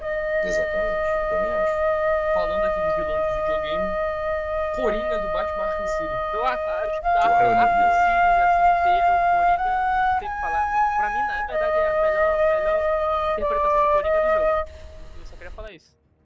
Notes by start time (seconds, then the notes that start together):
0.00 D#5
7.02 F5
9.57 F#5
10.22 G#5
11.50 D#5
13.40 D5
14.02 D#5